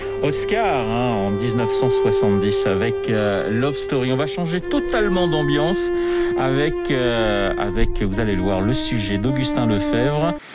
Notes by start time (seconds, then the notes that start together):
0.00 G4
4.62 F4
8.11 D#4
9.25 D4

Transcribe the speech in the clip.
Oscar hein, en 1970 avec euh, Love Story. On va changer totalement d'ambiance avec, euh, avec, vous allez le voir, le sujet d'Augustin Lefebvre.